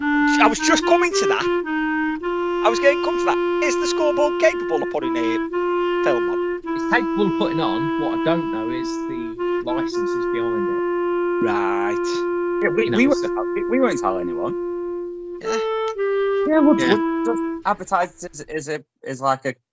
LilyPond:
\new Staff \with { instrumentName = "clarinet" } { \time 4/4 \tempo 4 = 109 d'4 dis'8 f'8 g'8 f'8 dis'4 | f'1~ | f'4 e'4 f'2 | e'1~ |
e'4 f'8 e'8 f'2~ | f'1~ | f'1 | a'4 g'4 e'2 | }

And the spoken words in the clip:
I was just coming to that. I was going to come to that. Is the scoreboard capable of putting a film on? It's capable of putting on. What I don't know is the licenses behind it. Right. Yeah, we, You know, we, won't, so- tell- we won't tell anyone. Yeah. Yeah, we'll, Yeah. we'll just advertise it as, as a as like a